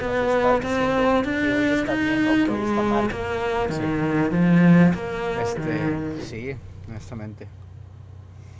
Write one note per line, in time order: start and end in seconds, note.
0.00 0.62 B3
0.62 1.24 C4
1.24 1.86 D4
1.87 2.47 D#4
2.47 3.09 G#3
3.11 3.69 A#3
3.69 4.31 D#3
4.31 4.93 F3
4.94 5.56 A#3
5.56 6.18 D#3